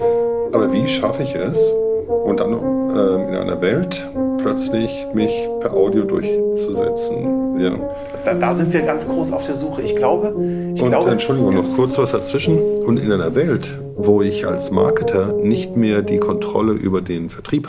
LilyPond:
\new Staff \with { instrumentName = "tuba" } { \time 4/4 \tempo 4 = 116 ais4 c'4 cis'4 a4 | ais4 c'4 cis'2 | c'4 cis'4 ais4 g4 | gis4 ais4 c'4 cis'4 |
f4 ais8 c'8 cis'4 gis4 | f4 ais4 c'4 cis'4 | gis4 cis2 gis4 | cis'8 a8 ais8 gis8 fis4 gis4 | }